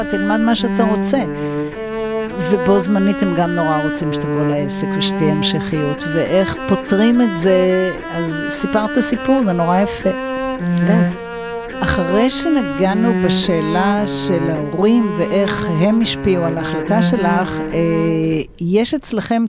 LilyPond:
\new Staff \with { instrumentName = "cello" } { \time 4/4 \tempo 4 = 105 d'4 g4 d4 a4 | b4 cis'4 d'4 d4 | g2 c'8 d'8 e'8 c'8 | d'8 e'8 c'8 f'8 e'8 d'8 cis'8 d'8 |
c'8 ais4 c'4 f4 ais8~ | ais8 c'4 cis'4 fis4 gis8~ | gis8 cis4 gis2~ gis8 | cis4 dis8 f8 g8 dis8 gis4 | }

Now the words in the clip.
תלמד מה שאתה רוצה. ובו זמנית הם גם נורא רוצים שתבוא לעסק ושתהיה המשכיות ואיך פותרים את זה אז סיפרת סיפור זה נורא יפה. דה. אחרי שנגענו בשאלה של ההורים ואיך הם השפיעו על ההחלטה שלך, אה, יש אצלכם